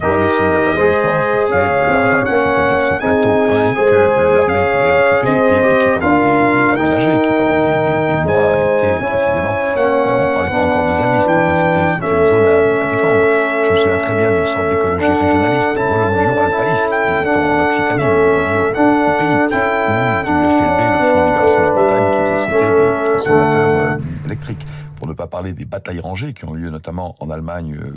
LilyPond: <<
  \new Staff \with { instrumentName = "trumpet" } { \time 4/4 \tempo 4 = 80 dis''2 f''4 fis''4 | gis''2 f''4 dis''4 | f''4 g''2 gis''4~ | gis''4 fis''2 g''4 |
e''1 | fis''4 a''4. g''8 fis''4 | e''4 fis''4 g''4 fis''4~ | fis''4 e''2 fis''4 | }
  \new Staff \with { instrumentName = "horn" } { \time 4/4 ais'4 c''4 cis''2 | gis'4 c''4 cis''4 c''4 | ais'2. c''4 | cis''2 b'2 |
a'1~ | a'1~ | a'1 | b'2 a'2 | }
  \new Staff \with { instrumentName = "trombone" } { \time 4/4 g'4 gis'2 cis'4 | dis'4 gis'2~ gis'8 g'8 | f'4 dis'2. | e'4 cis'4 d'2 |
cis'1 | d'4 e'8 d'8 e'4 d'4 | cis'4 d'4 e'4 d'4~ | d'2 cis'4 a4 | }
  \new Staff \with { instrumentName = "tuba" } { \time 4/4 dis'4 gis4 cis'8 c'8 ais4 | c'4 gis4 cis'4 c'4 | d'4 dis'4 dis4 gis4 | cis'4 ais4 b4 e4 |
a1 | d'4 cis'2 d'4 | a4 d'4 cis'4 d'8 cis'8 | b8 a8 g4 a4 d4 | }
>>